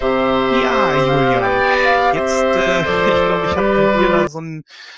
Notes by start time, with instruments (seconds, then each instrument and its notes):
0.00 bassoon C3, clarinet G4, oboe C5, flute E5
0.70 bassoon C4
1.07 flute F5
1.40 bassoon B3, oboe D5, flute G5
1.83 flute F5
2.14 bassoon C4, oboe C5, flute E5
2.84 bassoon F3, clarinet A4, flute D5
3.55 bassoon G3, clarinet G4, oboe B4
3.93 clarinet F4